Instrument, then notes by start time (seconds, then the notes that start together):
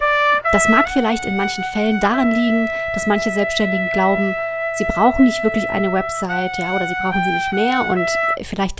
trumpet
0.00 D5
0.43 E5
0.85 F#5
2.11 E5
6.28 F#5
7.12 G5
7.53 F#5
7.95 E5